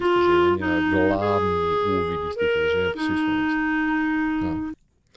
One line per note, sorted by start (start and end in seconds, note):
0.00 0.58 F4
0.58 1.18 D#4
1.19 2.36 G#4
2.36 2.95 A#4
2.95 4.73 D#4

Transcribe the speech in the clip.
istraživanja, glavni uvid iz tih istraživanja, pa svi su oni isti. Da.